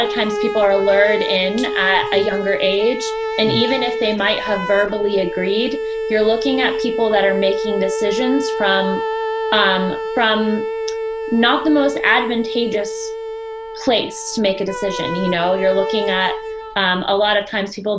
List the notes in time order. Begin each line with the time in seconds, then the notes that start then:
0.00 G#4
0.69 A4
1.40 G#4
2.78 A4
4.18 B4
4.89 A4
14.66 B4
15.36 A4